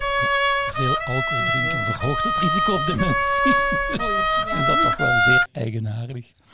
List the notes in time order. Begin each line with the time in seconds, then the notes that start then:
0.00 C#5
0.74 D#5
0.99 E5
1.99 D#5
2.97 C#5
3.98 D#5
4.45 E5
4.98 F5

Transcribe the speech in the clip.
veel alcohol drinken verhoogt het risico op dementie. dus Oei, ja. is dat toch wel zeer eigenaardig.